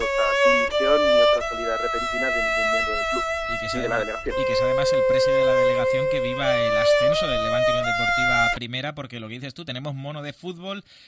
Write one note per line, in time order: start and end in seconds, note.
0.00 0.69 C#5
0.70 1.40 D5
1.40 4.26 E5
4.30 6.42 C5
6.42 7.13 D5
7.13 7.83 D#5
7.83 8.55 F5